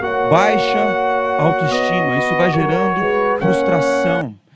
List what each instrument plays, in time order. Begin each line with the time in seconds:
0.00 tuba A#3, trombone F#4, horn C#5, trumpet F#5
1.69 tuba B3, trumpet D#5
2.14 horn B4
2.52 tuba F#3, horn A#4, trumpet C#5
2.98 tuba G#3, horn B4
3.39 tuba A#3, trombone C#4, horn C#5, trumpet F#5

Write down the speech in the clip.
Baixa autoestima, isso vai gerando frustração,